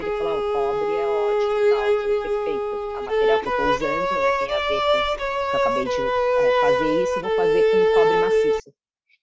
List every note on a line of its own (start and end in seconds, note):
0.00 3.08 G#4
3.08 3.43 A4
3.45 3.80 B4
3.80 4.48 C#5
4.48 5.17 D5
5.18 5.85 C#5
5.85 7.22 B4
7.22 8.60 A4